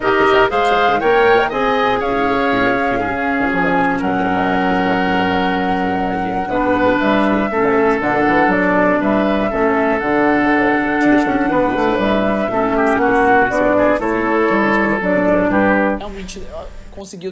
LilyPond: <<
  \new Staff \with { instrumentName = "flute" } { \time 4/4 \tempo 4 = 120 dis''4 f''4 g''4 gis''4 | f''2. gis''4 | fis''1~ | fis''2 e''2 |
fis''4 d''4 e''2 | fis''1 | e''2 fis''4 d''4 | cis''2 d''4 b'4 | }
  \new Staff \with { instrumentName = "oboe" } { \time 4/4 ais'4 c''4 cis''4 dis''4 | cis''2 gis'2 | ais'1~ | ais'4 b'2 a'4~ |
a'2 b'4 a'4~ | a'2. b'4~ | b'4 a'8 g'8 fis'4. gis'8 | a'2. g'4 | }
  \new Staff \with { instrumentName = "clarinet" } { \time 4/4 g'4 gis'4 ais'4 gis'4~ | gis'2 cis'2~ | cis'1~ | cis'4 d'2 cis'4 |
d'2. cis'4 | d'1~ | d'4 cis'2 d'4 | e'2 d'2 | }
  \new Staff \with { instrumentName = "bassoon" } { \time 4/4 dis'4 gis4 ais4 c'4 | cis'2. f4 | fis1~ | fis4 b4 g4 a4 |
d8 e8 fis4 g4 a4 | d2 d'8 cis'8 b8 a8 | g4 a4 ais4 b4 | a4 g4 fis4 g4 | }
>>